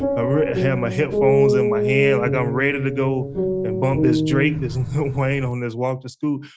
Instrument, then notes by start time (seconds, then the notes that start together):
tuba
0.00 C#4
0.54 F#3
1.11 G#3
2.24 C#3
3.35 F#3
3.93 D#3